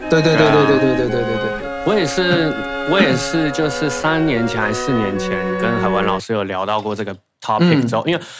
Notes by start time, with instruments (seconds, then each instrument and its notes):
0.00 cello C4 D#4, horn D#5, oboe G#5
1.05 cello G#3 G#4, horn C5, oboe F#5
1.58 cello C#4, horn C#5, oboe F5
3.49 cello B3
4.03 cello A#3 F#4, oboe F#5
4.34 oboe F5
4.60 cello B3, oboe D#5
4.88 horn B4
5.13 cello F#3, oboe C#5
5.70 horn A#4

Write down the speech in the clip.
对对对对对对对对对对对，我也是，我也是，就是三年前还是四年前，跟海文老师有聊到过这个 topic 之后，因为